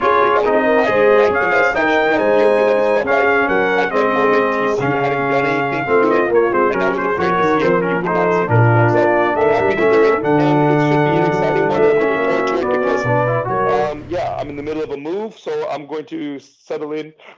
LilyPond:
<<
  \new Staff \with { instrumentName = "trumpet" } { \time 4/4 \tempo 4 = 138 cis''4 dis''2 f''4 | g''4 gis''2 f''4 | fis''4 dis''2 f''4~ | f''2 dis''8 cis''8 c''8 ais'8 |
c''8 cis''4 c''8 ais'8 c''4 ais'8~ | ais'8 d''4 e''2 fis''8~ | fis''2. e''4~ | e''4 d''2 cis''4 | }
  \new Staff \with { instrumentName = "horn" } { \time 4/4 gis'4. ais'8 c''4 cis''8 c''8 | ais'4 c''2 gis'4 | ais'4 gis'2.~ | gis'4. f'2 fis'8 |
gis'8 ais'2 a'4 f'8~ | f'4. ais'4 a'4.~ | a'2.~ a'8. g'16 | fis'2 b'4 ais'4 | }
  \new Staff \with { instrumentName = "trombone" } { \time 4/4 f'4 dis'4 gis'2 | dis'2. cis'4~ | cis'4 c'2 cis'4~ | cis'4. c'4 ais8 c'8 cis'8~ |
cis'8 fis'4 c'8 cis'8 dis'4 d'8~ | d'2~ d'8 cis'4 d'8~ | d'2.~ d'8 cis'8~ | cis'4 b8 cis'8 d'8 e'8 fis'4 | }
  \new Staff \with { instrumentName = "tuba" } { \time 4/4 cis'4 c'4 gis4 cis'4 | dis'4 gis2 cis'4 | fis4 gis2 cis4~ | cis4. a4 ais8 gis8 fis8~ |
fis8 f8 dis8 f2 ais,8~ | ais,8 ais4 a8 g8 a4 d8~ | d4. e8 fis8 g8 a4 | ais4 b4 b,4 fis4 | }
>>